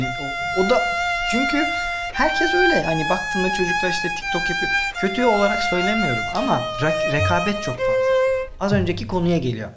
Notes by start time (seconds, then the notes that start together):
0.00 F5
2.14 G5
2.83 G#5
4.21 G5
4.94 F5
6.36 D#5
7.77 C5